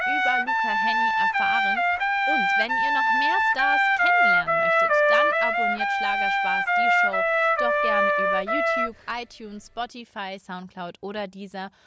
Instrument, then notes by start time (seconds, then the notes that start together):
trumpet
0.00 F#5
0.46 A5
1.33 G5
1.76 F5
1.99 G5
2.68 A5
3.57 G5
3.98 F5
4.46 E5
4.88 D5
5.32 E5
5.54 F5
5.78 G5
6.66 F5
7.12 E5
7.56 D5
8.46 E5